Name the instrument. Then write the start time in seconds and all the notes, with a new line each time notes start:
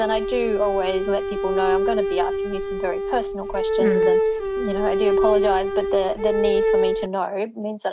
viola
0.00 G4
3.53 A4
4.39 G4
6.18 A4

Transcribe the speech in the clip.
And I do always let people know I'm going to be asking you some very personal questions mm. and you know, I do apologize, but the the need for me to know means that